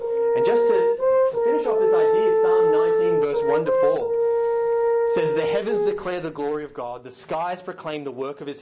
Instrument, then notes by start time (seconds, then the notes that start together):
horn
0.00 A#4
0.98 C5
1.33 A#4
1.63 A4
3.32 A#4
3.64 C5
4.00 A#4
5.66 G#4